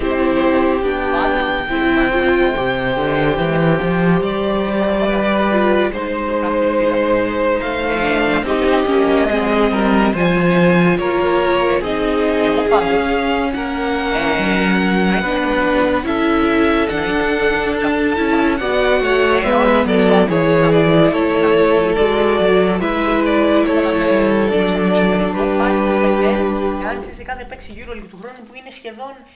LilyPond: <<
  \new Staff \with { instrumentName = "violin" } { \time 4/4 \tempo 4 = 71 c''4 g''2.~ | g''4 d''2 c''4~ | c''4 f''4 dis''2 | gis''4 cis''4 dis''4 f''4 |
fis''2. e''4 | fis''4 a''4 fis''4 e''8 d''8 | cis''8 d''8 cis''4 d''4 e''8 d''8 | cis''4 d''4 b'2 | }
  \new Staff \with { instrumentName = "violin" } { \time 4/4 g'2 c''2~ | c''2 b'4 c''4~ | c''2 g'4 gis'8 ais'8 | c''4 ais'4 gis'2 |
ais'2 b'4 a'4~ | a'2 d''8 cis''8 b'8 a'8 | gis'4 a'2 b'4 | a'2 g'2 | }
  \new Staff \with { instrumentName = "viola" } { \time 4/4 e'4 d'4 e'8 f'8 g'4~ | g'2~ g'8 f'8 dis'4~ | dis'4. d'8 dis'8 cis'8 c'4 | f'2 dis'4 cis'4~ |
cis'2 d'4 e'4 | d'4. e'8 fis'4 b4 | e'2 fis'4 e'4~ | e'4 d'2. | }
  \new Staff \with { instrumentName = "cello" } { \time 4/4 c'4 b4 c'4 c8 d8 | e8 f8 g2 gis4~ | gis4 a4 c'8 ais8 gis8 g8 | f4 ais4 c'4 cis'4 |
ais4 fis4 b4 cis'4 | d'4. cis'8 b8 a8 gis8 fis8 | e4 a4 gis8 fis8 gis4 | a8 g8 fis4 g2 | }
>>